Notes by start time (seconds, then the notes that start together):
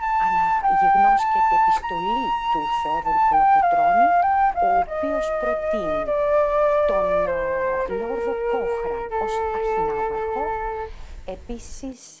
0.00 A5
0.62 G5
1.18 A5
1.81 A#5
3.04 A5
3.32 G5
3.62 F5
4.22 G5
4.54 F5
4.87 D#5
6.06 D5
7.27 C5
7.88 A#4
9.10 A4